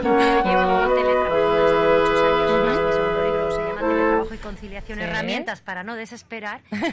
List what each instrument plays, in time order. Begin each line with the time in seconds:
0.00 bassoon A#3, clarinet C#4, oboe C#5, flute F#5
0.43 bassoon F#3, clarinet F#4, oboe B4
0.68 oboe A#4
0.82 bassoon B3, oboe B4
0.88 flute D#5
1.28 bassoon E3, clarinet G#4, flute E5
3.78 bassoon A3, clarinet E4, oboe A4, flute C5